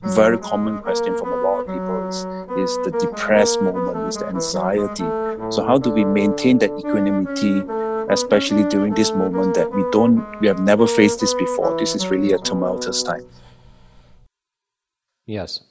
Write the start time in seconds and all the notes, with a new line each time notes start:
0.02 F#3
0.40 G#3
0.84 A#3
1.23 B3
1.66 F#3
2.47 B3
2.92 A#3
3.11 G#3
3.33 A#3
3.73 B3
3.93 A3
4.14 G#3
4.32 E3
4.52 F#3
4.76 G#3
4.98 A3
5.36 A2
5.79 D3
6.82 D4
7.23 C#4
7.67 A3
8.07 B3
8.28 C#4
8.48 D4
8.89 A3
9.31 A#3
9.69 B3
10.15 G#3
10.76 A#3
11.18 B3
11.59 E3
11.98 F#3
12.40 B2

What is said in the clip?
very common question from a lot of people is is the depressed moment is the anxiety so how do we maintain that equanimity, especially during this moment that we don't, we have never faced this before. This is really a tumultuous time. Yes.